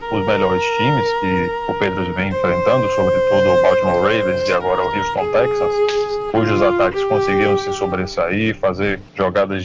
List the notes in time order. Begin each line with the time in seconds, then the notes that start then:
0.00 A#4
2.30 C5
4.60 A#4
5.19 G#4
6.34 F4
6.92 G4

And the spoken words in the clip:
os melhores times que o Pedro vem enfrentando, sobretudo o Baltimore Ravens e agora o Houston Texans, cujos ataques conseguiram se sobressair, fazer jogadas